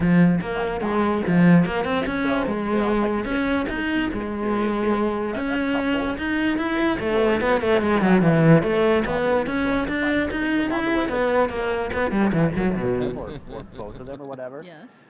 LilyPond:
\new Staff \with { instrumentName = "cello" } { \time 4/4 \tempo 4 = 146 f4 ais4 gis4 f4 | ais8 c'8 cis'4 gis2 | cis'4 dis'4 gis2~ | gis4 cis'2 dis'4 |
e'4 a4 b8 a8 gis8 fis8 | e4 a4 b4 cis'4 | d'4 dis'4 e'4 b4 | ais4 b8 g8 e8 fis8 b,4 | }